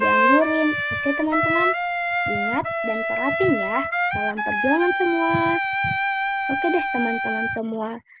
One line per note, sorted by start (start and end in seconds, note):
0.00 0.40 C5
0.40 1.27 D5
1.31 1.73 E5
1.73 2.60 F5
2.63 3.91 E5
3.91 4.10 F5
4.10 4.32 G5
4.36 4.79 G#5
4.79 7.60 G5